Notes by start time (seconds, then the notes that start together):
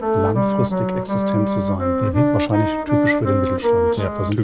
0.00 A3
0.34 G3
0.69 F#3
1.07 G3
1.78 C4
2.12 D4
2.51 D#4
2.87 D4
3.23 C4
3.61 A#3
3.96 G#3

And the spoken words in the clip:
langfristig existent zu sein. Mhm. Wahrscheinlich typisch für den Mittelstand. Ja, da sind